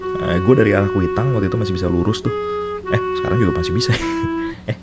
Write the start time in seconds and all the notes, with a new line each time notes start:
0.00 F#4
2.23 G#4
2.83 F#4
3.96 E4